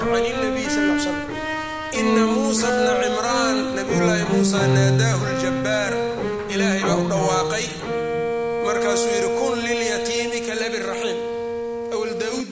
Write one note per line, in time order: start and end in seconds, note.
0.00 0.31 A#3
0.31 0.64 C4
0.64 1.29 D4
1.31 1.94 D#4
1.94 2.60 A3
2.61 3.24 B3
3.24 3.89 C4
3.92 4.25 F3
4.26 4.57 G3
4.57 5.22 C3
5.23 5.85 C4
5.85 6.18 A#3
6.20 6.50 G#3
6.50 6.83 G3
6.86 7.17 F3
7.17 7.82 D#3
7.84 12.41 A#3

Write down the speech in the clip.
can nabiyi sal l slam ina muusa bna cimraan nabiyullaahi muusa naadaahu ljabbaar ilaahay baa u dhawaaqay. Markaasuu yidhi kun lilyatiimi kalabi raxiim. Awal daawuud